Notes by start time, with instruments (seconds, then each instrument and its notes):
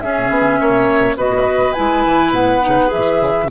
0.00 clarinet C#4, bassoon C#4, oboe G#4, flute E5
0.29 bassoon B3
0.59 bassoon A#3, oboe C#5
1.16 bassoon B3, clarinet F#4, oboe B4, flute D#5
1.73 bassoon G#3, clarinet E4, flute G#5
2.05 bassoon E3
2.33 bassoon B3, flute F#5
2.61 clarinet D#4
2.87 bassoon E3, clarinet G#4, flute E5